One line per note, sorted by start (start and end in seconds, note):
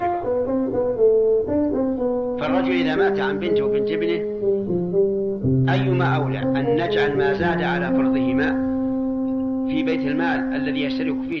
0.00 0.24 F4
0.24 0.46 B3
0.46 0.71 C4
0.73 0.96 B3
0.96 1.45 A3
1.47 1.72 D4
1.73 1.97 C4
1.97 2.46 B3
2.46 2.94 C4
2.94 3.44 G3
3.44 4.41 G#3
4.41 4.65 G3
4.68 4.92 F3
4.92 5.41 G3
5.43 6.40 C3
6.40 6.64 C4
6.64 6.86 A#3
6.86 7.10 G#3
7.14 7.39 G3
7.39 7.86 F3
7.86 11.31 C4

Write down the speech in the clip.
ببعض. فالرجل إذا مات عن بنته وبنت ابنه أيما أولى؟ أن نجعل ما زاد على فرضهما في بيت المال الذي يشترك فيه